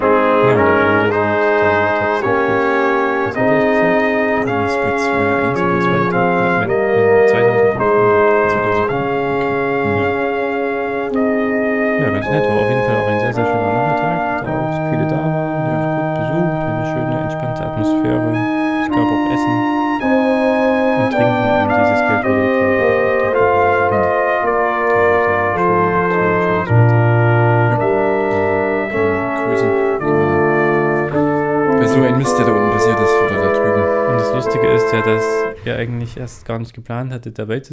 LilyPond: <<
  \new Staff \with { instrumentName = "trumpet" } { \time 4/4 \tempo 4 = 54 gis'8 ais'8 c''4 cis''4 dis''4 | f''4 cis''8 f''8 dis''4 c''4 | f''2 dis''4 gis''4 | f''4 g''2.~ |
g''8 gis''8 ais''4 gis''4 g''8 f''8 | dis''4 f''8 dis''8 d''4 c''4 | ais'4 e''2 d''4 | a'4 d''2 c''4 | }
  \new Staff \with { instrumentName = "horn" } { \time 4/4 dis'4 gis'4 g'4 gis'4~ | gis'2 ais'4 gis'4~ | gis'2. c''4 | ais'1~ |
ais'2 c''4 d''4 | c''2 ais'4 a'4 | f'4 ais'4 a'8 g'8 f'4 | a'4 gis'8 a'8 b'4 a'4 | }
  \new Staff \with { instrumentName = "trombone" } { \time 4/4 c'8 cis'8 dis'4 cis'4 dis'4 | cis'4. c'8 ais4 dis'4 | cis'2 dis'2 | d'4 dis'2.~ |
dis'4 f'4 dis'4 d'4 | g'4 f'2~ f'8 dis'8 | d'2 cis'4 a4 | d'8 e'8 f'4 e'2 | }
  \new Staff \with { instrumentName = "tuba" } { \time 4/4 gis2 ais4 c'4 | cis'4 f4 g4 gis4 | cis4 cis'4 c'4 gis4 | ais4 dis2. |
dis'4 d'4 c'4 b4 | c'8 ais8 a4 ais4 f4 | ais,4 g4 a4 d4 | d'8 c'8 b8 a8 gis4 a4 | }
>>